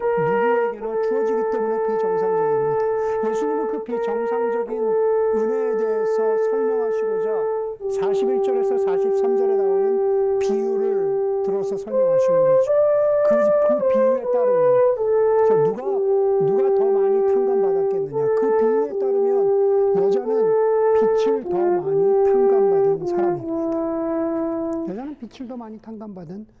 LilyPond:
\new Staff \with { instrumentName = "horn" } { \time 4/4 \tempo 4 = 77 ais'4 a'2.~ | a'4 ais'4 a'2~ | a'2 g'2~ | g'2.~ g'16 c''8.~ |
c''16 d''4. c''8 b'4 a'8.~ | a'16 g'2. a'8.~ | a'16 g'4.~ g'16 a'4. f'8 | g'4. f'8 e'2 | }